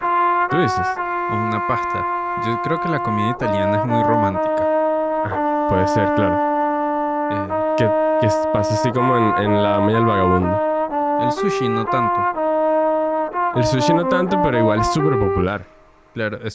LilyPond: \new Staff \with { instrumentName = "trombone" } { \time 4/4 \tempo 4 = 124 f'4 fis'4 f'2~ | f'2. dis'4 | d'4 dis'2 d'4~ | d'2.~ d'8 dis'8~ |
dis'2~ dis'8 f'4 dis'8~ | dis'8 f'4 dis'4 d'4 g'8~ | g'8 f'4 dis'2 f'8 | dis'8 d'8 c'8 d'8 dis'8 f'8 g'4 | }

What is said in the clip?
Tú dices, o una pasta. Yo creo que la comida italiana es muy romántica. puede ser, claro. Eh, Que, que pasa así como en, en La Dama y el Vagabundo. el sushi no tanto. El sushi no tanto, pero igual es súper popular. Claro, es